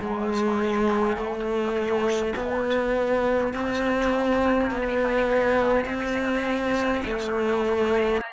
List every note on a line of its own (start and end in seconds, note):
0.00 1.16 G#3
1.16 2.34 A3
2.35 3.53 B3
3.53 4.71 C4
4.71 5.85 B3
5.85 7.03 C4
7.05 8.21 A3